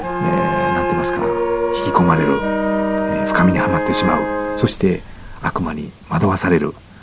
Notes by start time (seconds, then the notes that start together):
0.00 F3 F4 C5 G#5
1.18 A#3 A#4 C#5
1.76 G#3
2.38 G3 D#4 D#5
3.54 G#3 G#4 C5